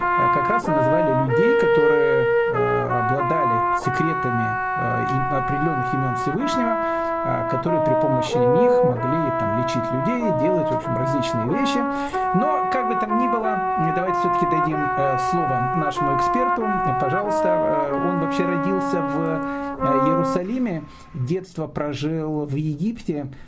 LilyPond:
\new Staff \with { instrumentName = "trombone" } { \time 4/4 \tempo 4 = 94 f'4 dis'4 ais'2 | gis'8 fis'8 f'4 fis'2~ | fis'2 e'2 | dis'4 b4 e'2 |
dis'4 e'4 cis'4 fis'4~ | fis'8 f'8 fis'4 f'4 fis'4~ | fis'4 f'4 fis'4 dis'4 | cis'2. c'4 | }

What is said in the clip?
Как раз и назвали людей, которые обладали секретами определенных имен Всевышнего, которые при помощи них могли там, лечить людей, делать, в общем, различные вещи. Но, как бы там ни было, давайте все-таки дадим э, слово нашему эксперту. Пожалуйста, э, он вообще родился в э, Иерусалиме, детство прожил в Египте,